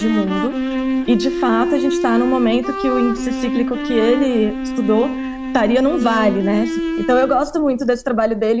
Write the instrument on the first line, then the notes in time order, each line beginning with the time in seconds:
viola
0.00 D#4
0.27 D4
0.49 C4
1.05 F4
2.63 G4
3.16 C4
3.73 D4
4.27 C4
5.87 B3
6.39 E4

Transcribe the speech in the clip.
de mundo. E, de fato, a gente está num momento que o índice cíclico que ele estudou estaria num vale, né? Então eu gosto muito desse trabalho dele,